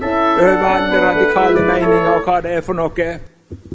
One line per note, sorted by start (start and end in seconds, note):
0.00 0.43 C#4
0.00 0.46 E4
0.00 0.90 A4
0.00 0.45 E5
0.43 0.66 D4
0.43 1.35 D4
0.43 1.35 F#5
0.68 0.89 C#4
0.89 1.11 B3
0.89 1.80 B4
1.13 1.35 A3
1.35 1.81 G#3
1.35 2.25 E4
1.35 1.55 E5
1.55 1.77 D5
1.80 2.27 A3
1.80 2.25 A4
1.80 2.26 C#5